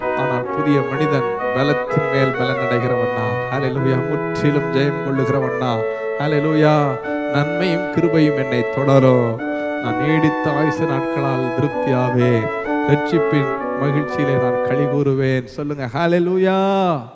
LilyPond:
<<
  \new Staff \with { instrumentName = "trumpet" } { \time 4/4 \tempo 4 = 128 b'4 cis''2 dis''4 | e''4 fis''8 e''8 dis''2 | b'2. cis''8 d''8 | e''2. fis''4~ |
fis''4 e''2. | fis''4. a''4. gis''4~ | gis''2 e''4 fis''4 | e''4 d''2. | }
  \new Staff \with { instrumentName = "horn" } { \time 4/4 fis'4. gis'8 ais'4 b'4~ | b'4 cis''4 b'4. a'8 | gis'2. a'8 b'8 | cis''2. d''4~ |
d''4 cis''2. | d''4 b'2.~ | b'2 a'2~ | a'8 g'8 fis'2. | }
  \new Staff \with { instrumentName = "trombone" } { \time 4/4 dis'4 cis'4 fis'2 | gis'4 fis'2. | e'1 | a'1~ |
a'1~ | a'4 fis'2 e'4~ | e'4 d'4 e'4 d'4 | cis'2 b2 | }
  \new Staff \with { instrumentName = "tuba" } { \time 4/4 b4 ais4 fis4 b4 | ais8 gis8 ais4 b4 b,4 | e2. a4~ | a2. d'4~ |
d'4 a2. | d'4 dis'2 e'4~ | e'4 b4 cis'4 d'4 | a4 b2. | }
>>